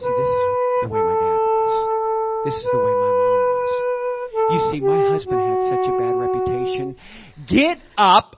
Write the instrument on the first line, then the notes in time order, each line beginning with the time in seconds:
saxophone
0.00 B4
0.89 A4
2.62 B4
4.31 A4
4.77 G4
5.23 F#4